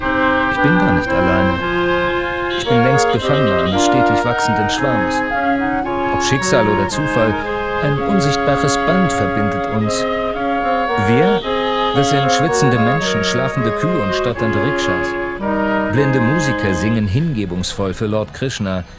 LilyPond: <<
  \new Staff \with { instrumentName = "flute" } { \time 4/4 \tempo 4 = 113 c''4 g''2 gis''4~ | gis''4 f''4 dis''4 f''4 | fis''4 gis''4 f''8 fis''8 gis''4 | ais''4 gis''2 f''4~ |
f''2~ f''8 dis''4 f''8~ | f''8 fis''4 gis''4 f''4 fis''8 | f''8 dis''2~ dis''8 cis''4~ | cis''4 dis''4 c''2 | }
  \new Staff \with { instrumentName = "oboe" } { \time 4/4 g'2 c''2~ | c''4 cis''4 c''4 ais'4~ | ais'4 gis'2 cis''4~ | cis''4 c''8. ais'16 c''4 cis''4~ |
cis''2~ cis''8 dis''4 cis''8~ | cis''4. dis''4 cis''4.~ | cis''2 c''4 gis'4~ | gis'4 ais'4 gis'2 | }
  \new Staff \with { instrumentName = "clarinet" } { \time 4/4 dis'4 d'4 e'4 f'4~ | f'4 ais'8 gis'8 g'4 f'4 | dis'2 cis'8 dis'8 f'4 | fis'8 f'8 dis'4 gis'2~ |
gis'1~ | gis'8 ais'4 gis'2 fis'8 | gis'8 ais'4 gis'4 fis'8 f'4~ | f'4 dis'2. | }
  \new Staff \with { instrumentName = "bassoon" } { \time 4/4 c'4 b4 c'4 f4 | f'4 ais4 c'4 d'4 | dis'4 c'4 cis'4 cis4 | fis4 gis2 cis'4~ |
cis'2~ cis'8 c'4 cis'8 | c'8 ais4 c'4 cis'8 c'8 ais8 | gis8 fis4 gis4. cis4~ | cis4 g4 gis2 | }
>>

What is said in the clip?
ich bin gar nicht alleine. Ich bin längst Gefangener eines stetig wachsenden Schwarmes. Ob Schicksal oder Zufall, ein unsichtbares Band verbindet uns. Wir, das sind schwitzende Menschen, schlafende Kühe und stotternde Rikschas. Blinde Musiker singen hingebungsvoll für Lord Krishna